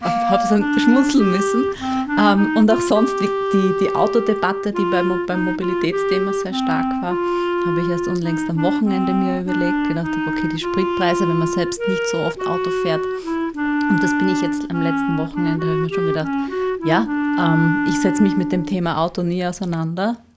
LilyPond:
\new Staff \with { instrumentName = "clarinet" } { \time 4/4 \tempo 4 = 102 ais4 d'4 g'4 c'8 d'8 | dis'8 f'8 g'2. | f'4 dis'8 f'8 g'4 c'4 | f'2 dis'8 d'8 c'4 |
d'4 dis'4 f'2 | ais'4 fis'4. e'8 d'4~ | d'4 cis'4 d'8 fis'8 g'8 cis'8 | fis'8 e'8 d'2. | }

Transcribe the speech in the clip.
Habe so schmunzeln müssen. Ähm, und auch sonst die, die, die Autodebatte, die beim, beim Mobilitätsthema sehr stark war, habe ich erst unlängst am Wochenende mir überlegt, gedacht habe, okay, die Spritpreise, wenn man selbst nicht so oft Auto fährt, und das bin ich jetzt am letzten Wochenende, habe ich mir schon gedacht, ja, ähm, ich setze mich mit dem Thema Auto nie auseinander,